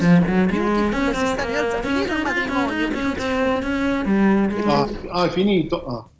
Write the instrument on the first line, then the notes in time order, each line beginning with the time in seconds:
cello
0.00 F3
0.27 F#3
0.50 G#3
0.92 C#4
1.14 C4
1.40 A#3
1.83 C#4
2.08 D#4
2.26 F4
2.48 C#4
2.69 D#4
2.94 C#4
3.18 C4
3.62 C#4
4.05 G3
4.49 G#3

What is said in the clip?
su. Beautiful si sta rialzando. Finito il matrimonio, Beautiful. Perché Ah, ah, è finito? Ah,